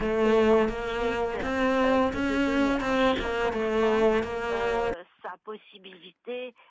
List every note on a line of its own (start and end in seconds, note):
0.00 0.69 A3
0.69 1.39 A#3
1.42 2.12 C4
2.13 2.80 C#4
2.80 3.15 C4
3.19 3.52 A#3
3.52 4.23 A3
4.23 4.93 A#3